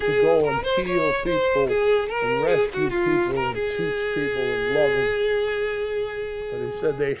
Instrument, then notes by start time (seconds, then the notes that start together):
violin
0.00 G#4
0.43 A#4
0.63 C5
0.86 C#5
1.25 C5
1.68 G#4
2.09 A#4
2.48 G#4
2.73 F#4
2.90 F4
3.35 A#4
3.54 G#4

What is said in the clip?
to go and heal people and rescue people and teach people and love them. But he said they